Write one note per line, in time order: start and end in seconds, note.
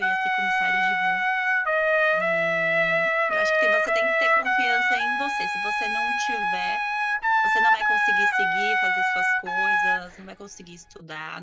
0.00 1.65 F#5
1.65 2.20 D#5
2.20 3.30 E5
3.30 3.86 D#5
3.86 4.42 E5
4.44 4.98 F#5
4.98 7.20 G#5
7.21 7.77 A5
7.79 8.32 G#5
8.32 9.43 F#5
9.45 10.00 G#5